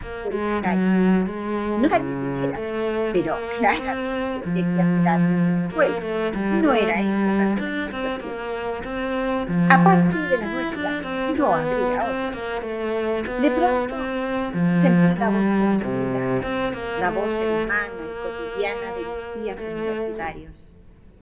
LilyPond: \new Staff \with { instrumentName = "cello" } { \time 4/4 \tempo 4 = 95 ais8 gis8 fis4 gis4 cis4 | a4 ais4 c'4 f4~ | f4 ais8 a8 g8 a8 g4 | d'8 c'8 ais4 c'4 f4 |
f'8 e'8 d'8 c'8 b4 c'8 ais8 | a4 b4 c'4 f4 | g4 c4 c'8 ais8 a4 | ais2. a4 | }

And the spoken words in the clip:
por una calle. No sabía quién era, pero claramente debía ser alguien de la escuela. No era época de manifestaciones. Aparte de la nuestra, no habría otra. De pronto sentí la voz conocida, la voz hermana y cotidiana de mis días universitarios.